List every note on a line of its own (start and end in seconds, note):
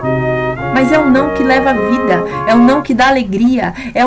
0.00 0.58 C3
0.00 0.57 D#4
0.00 0.57 F#4
0.00 0.56 D#5
0.56 1.13 C#3
0.56 1.73 C#4
0.56 1.15 F4
0.56 1.13 F5
1.13 1.70 F#3
1.13 1.71 A#4
1.13 2.28 D#5
1.71 2.30 G#3
1.71 2.29 C4
1.71 2.84 G#4
2.29 2.87 C#3
2.29 2.87 F4
2.29 2.86 C#5